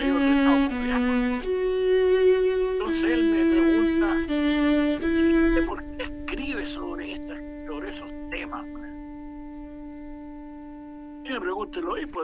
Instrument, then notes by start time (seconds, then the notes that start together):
viola
0.00 C#4
0.70 B3
1.42 F#4
2.86 E4
4.28 D4
5.02 E4
5.70 D4